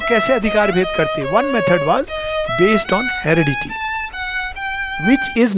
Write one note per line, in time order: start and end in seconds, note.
0.00 0.41 E5
0.43 0.62 D#5
0.62 0.72 E5
0.72 0.82 F#5
0.82 1.22 D#5
1.22 2.04 C#5
2.08 2.46 D#5
2.46 2.85 E5
2.85 3.26 F#5
3.27 3.68 G#5
3.69 4.10 A5
4.12 4.53 F#5
4.55 5.36 G5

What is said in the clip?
कैसे अधिकार भेद करते? One method was based on heredity which is